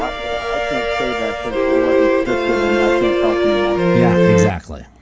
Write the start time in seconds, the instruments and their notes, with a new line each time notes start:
0.00 cello A#3, viola A#4, violin D5 F5
1.50 viola E4, violin G4 C5
2.25 cello A3, viola F4, violin C5 F5
3.00 cello A#3, violin D5
3.41 violin A#4
3.76 cello F3, violin C5
4.15 violin A4
4.32 viola D#4